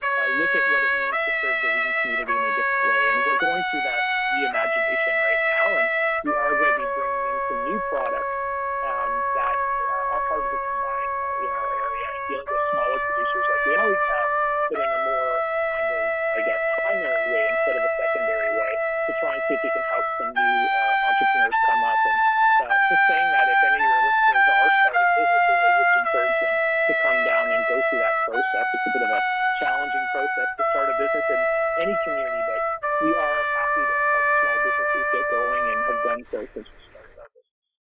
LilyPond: \new Staff \with { instrumentName = "trumpet" } { \time 4/4 \tempo 4 = 53 cis''4 e''4 cis''4 fis''4 | e''4. d''8 cis''2~ | cis''2. d''4~ | d''4 e''2.~ |
e''2 g''4 a''4 | g''4 a''8 g''8 f''4 e''4~ | e''4 fis''2 e''4~ | e''4 d''2. | }